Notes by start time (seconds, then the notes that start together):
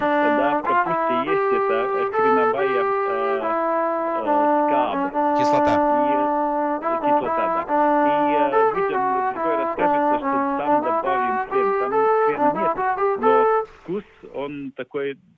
0.00 D4
0.65 F4
0.86 E4
1.27 G4
2.12 A4
2.57 G4
3.41 E4
4.24 D4
4.91 C#4
5.13 D4
6.81 E4
7.01 D4
7.24 E4
7.68 D4
8.51 A4
8.74 G4
8.93 F#4
9.35 E4
9.79 D4
10.20 C#4
10.63 D4
10.82 E4
11.05 F#4
11.50 G4
11.91 A4
12.36 D4
12.54 E4
12.76 F#4
12.97 G4
13.22 A4